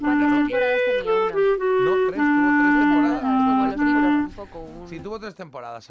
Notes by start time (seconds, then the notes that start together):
0.00 D4
0.49 B4
1.04 A4
1.33 G4
1.57 F#4
2.15 D4
3.19 C4
3.74 D4